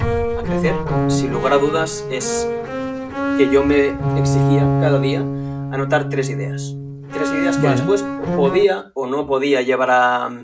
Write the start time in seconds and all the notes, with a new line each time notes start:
0.00 A#3
0.45 F3
0.65 D#3
0.89 C#3
1.32 G#3
2.21 A#3
2.66 C4
3.11 C#4
4.00 C#3
7.10 C#4
8.25 F3
8.45 F#3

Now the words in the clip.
a crecer, sin lugar a dudas, es que yo me exigía cada día anotar tres ideas. Tres ideas que después podía o no podía llevar